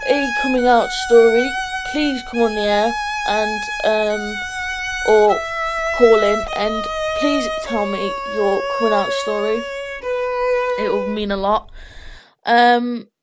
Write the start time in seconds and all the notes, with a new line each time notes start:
0.00 G#5
0.57 F#5
2.33 G#5
4.10 F#5
5.28 E5
6.47 D#5
7.66 C#5
10.02 B4